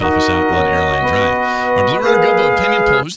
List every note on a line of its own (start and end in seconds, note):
0.00 0.51 D#4
0.00 2.03 F#4
0.00 1.02 A#4
0.00 2.03 D#5
0.53 1.02 C#4
1.02 2.03 B3
1.02 3.03 B4
2.03 2.52 A#3
2.03 3.03 G#4
2.03 3.03 F5
2.52 3.03 G#3